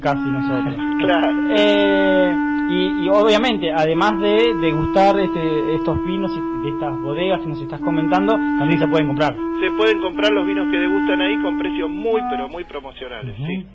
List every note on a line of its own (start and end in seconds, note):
0.00 0.74 C#4
0.74 3.86 D4
3.91 7.77 E4
7.77 9.33 D4
9.33 10.11 E4
10.11 12.06 D4
12.08 12.47 B3